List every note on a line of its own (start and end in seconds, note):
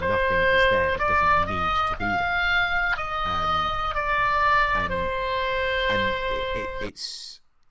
0.00 0.98 C5
0.98 1.46 D5
1.46 1.95 D#5
1.99 2.96 F5
2.96 3.94 D#5
3.94 4.89 D5
4.89 6.85 C5